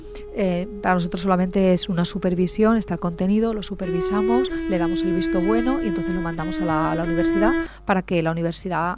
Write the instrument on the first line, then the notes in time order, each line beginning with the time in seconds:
viola
0.00 G#4
3.83 F#4
4.49 E4
6.37 D#4
7.05 E4